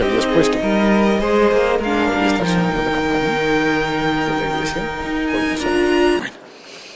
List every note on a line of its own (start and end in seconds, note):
0.00 0.60 C4
0.00 1.19 D#4
0.00 0.28 G4
0.00 1.82 D#5
0.29 0.59 G#4
0.61 1.21 G3
0.61 1.20 A#4
1.19 1.51 G#3
1.19 1.79 G#4
1.19 1.78 C5
1.51 1.79 A#3
1.78 2.09 G#3
1.78 6.18 A#4
1.78 2.43 F5
1.85 2.41 D4
2.14 2.39 G3
2.39 2.70 F3
2.39 5.59 D#4
2.39 5.26 G5
2.74 5.02 D#3
5.02 5.59 D#4
5.26 5.57 G#5
5.59 6.19 D4
5.59 6.19 F4
5.59 6.19 A#5